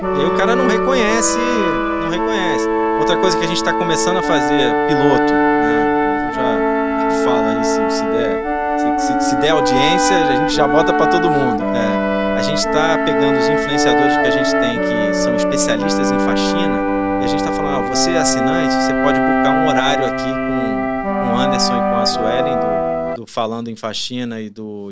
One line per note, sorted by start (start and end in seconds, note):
0.00 1.05 F#3
0.00 1.05 F#4
0.00 1.05 A4
0.00 2.12 D5
1.05 2.09 G#3
1.05 4.20 E4
1.05 2.11 B4
2.09 4.20 A3
2.09 9.48 A4
2.09 4.20 C#5
4.20 6.30 D3
4.20 6.31 D4
4.20 6.31 F#5
6.30 8.41 A3
6.30 8.41 C#4
6.30 8.42 E5
8.42 8.95 D4
8.42 12.63 D4
8.42 9.45 F#5
8.95 9.47 C#4
9.45 10.51 B3
9.45 10.53 B4
9.45 10.50 G5
10.51 11.57 A3
10.51 11.58 F#4
10.51 11.59 F#5
11.58 12.63 G3
11.58 12.61 B4
11.58 13.69 E5
12.61 13.68 A3
12.61 13.67 C#4
12.61 15.77 A4
13.67 14.73 D3
13.67 14.20 D4
13.67 14.20 F#5
14.20 14.72 C#4
14.20 14.73 E5
14.73 15.78 F#3
14.73 17.89 D4
14.73 15.77 D5
15.77 16.83 G3
15.77 23.16 G4
15.77 17.88 B4
16.84 17.87 G2
17.87 21.02 C3
17.87 21.04 C4
17.87 21.05 E5
21.02 22.08 G3
21.02 23.16 B3
21.02 22.10 D5
22.11 23.16 E3
22.11 23.16 E5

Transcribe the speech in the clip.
E aí é. o cara não reconhece, não reconhece. Outra coisa que a gente está começando a fazer, piloto, né? Mas eu já, já falo aí se, se der. Se, se, se der audiência, a gente já bota para todo mundo. É, a gente está pegando os influenciadores que a gente tem que são especialistas em faxina e a gente está falando, ah, você é assinante, você pode buscar um horário aqui com, com o Anderson e com a Suelen do, do Falando em Faxina e do